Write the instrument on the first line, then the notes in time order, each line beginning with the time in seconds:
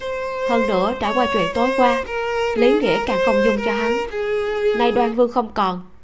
violin
0.00 C5
1.02 C#5
1.53 C5
2.06 A#4
2.55 G#4
2.81 A#4
3.06 C5
3.56 A#4
4.10 G#4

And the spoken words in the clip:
Hơn nữa, trải qua chuyện tối qua, lý nghĩa càng không dung cho hắn. Nay đoan vương không còn,